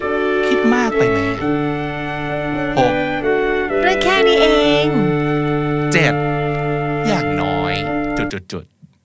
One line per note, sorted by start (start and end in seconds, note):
0.00 0.92 D4
0.00 0.91 F#4
0.00 2.76 A4
0.00 0.90 D5
0.90 1.38 A3
0.90 1.38 C#4
0.90 1.36 E5
1.39 2.28 D3
1.39 4.14 D4
1.39 2.76 F#5
2.28 2.51 D4
2.53 2.76 C#4
2.76 3.20 B3
2.76 3.22 B4
2.76 3.22 G5
3.20 3.67 A3
3.20 3.68 F#4
3.20 3.69 F#5
3.69 4.15 G3
3.69 4.15 B4
3.69 4.61 E5
4.14 4.61 A3
4.14 4.60 C#4
4.14 8.30 A4
4.61 7.85 D3
4.61 8.30 D4
4.61 6.00 F#5
6.00 8.30 F5
7.86 8.30 D4